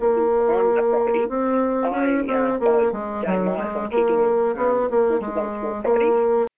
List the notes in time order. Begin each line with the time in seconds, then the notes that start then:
0.00 A#3
1.29 C4
1.91 C#4
2.27 C4
2.59 A#3
2.92 G#3
3.25 F#3
3.57 G#3
3.90 A#3
4.56 B3
4.90 A#3
5.20 G#3
5.84 A#3